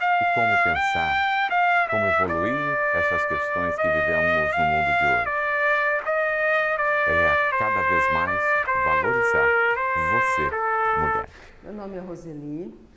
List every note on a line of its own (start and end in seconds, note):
0.00 0.74 F5
0.74 1.49 G5
1.50 1.87 F5
1.88 2.25 E5
2.28 3.77 D5
3.77 4.52 D#5
4.52 5.25 F5
5.25 6.00 D5
6.05 6.77 D#5
6.77 7.51 D5
7.51 8.26 C5
8.26 8.64 D5
8.66 9.03 C5
9.03 9.75 A#4
9.75 10.50 C5
10.51 11.26 A4